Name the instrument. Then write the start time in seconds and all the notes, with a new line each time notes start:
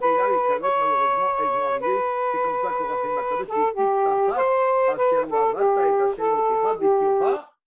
saxophone
0.00 B4
0.60 C#5
1.80 B4
3.47 A4
3.73 G4
4.35 C5
4.95 B4
5.29 A4
5.54 G4
6.17 A4
6.77 G4